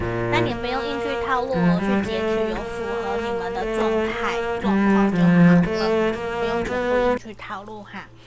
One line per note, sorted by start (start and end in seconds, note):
0.00 0.50 A#2
0.50 1.52 A#3
1.54 1.78 F3
1.78 2.04 G3
2.04 2.55 A3
2.57 3.60 A#3
3.60 4.10 A3
4.10 4.61 A#3
4.63 5.12 G3
5.12 5.63 F3
5.65 6.14 A3
6.14 6.65 A#3
6.67 7.17 B3